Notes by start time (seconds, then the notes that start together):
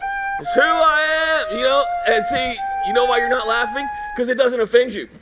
0.00 G5
0.44 F5
0.86 D#5
1.69 F5
2.55 G5
3.35 G#5